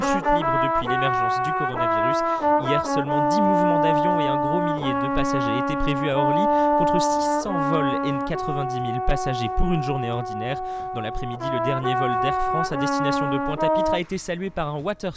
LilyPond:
\new Staff \with { instrumentName = "trombone" } { \time 4/4 \tempo 4 = 137 cis'8 d'8 e'4 fis'2 | e'4. d'8 e'8 cis'8 d'4~ | d'2. cis'4~ | cis'2 d'2~ |
d'4 cis'2 fis'4~ | fis'1~ | fis'2 e'4 fis'4~ | fis'4 cis'2 dis'4 | }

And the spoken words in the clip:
chute libre depuis l'émergence du coronavirus. Hier, seulement 10 mouvements d'avions et un gros millier de passagers étaient prévus à Orly, contre 600 vols et 90 000 passagers pour une journée ordinaire. Dans l'après-midi, le dernier vol d'Air France à destination de Pointe-à-Pitre a été salué par un water